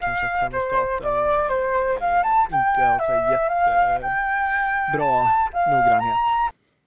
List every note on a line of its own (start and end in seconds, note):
0.00 0.50 F5
0.52 1.02 C5
1.02 1.48 D5
1.48 1.98 C5
2.00 2.23 F5
2.23 2.48 A5
2.51 2.99 G5
2.99 3.48 E5
3.48 3.98 F5
4.01 4.99 G5
4.99 5.49 A5
5.53 5.99 F5
5.99 6.49 A#5